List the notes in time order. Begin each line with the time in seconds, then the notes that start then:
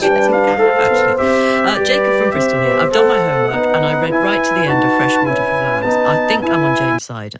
0.00 G3 D4 B4 G5
0.32 F5
0.56 A3 A4 C5
0.90 B3
1.17 C4 G4 E5
1.74 G3 B4 D5
2.31 C4 C5 E5
2.62 B3
2.91 A3 A4 F#5
3.51 B3 D#4 B4
4.09 E4 G#5
4.67 D#4 F#4 A5
5.25 C#4 E4 G#5
5.82 B3 D#4 A5
6.41 E4 G#5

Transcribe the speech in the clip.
Yes, look, I have actually. Uh, Jacob from Bristol here. I've done my homework and I read right to the end of Fresh Water for Flowers. I think I'm on Jane's side.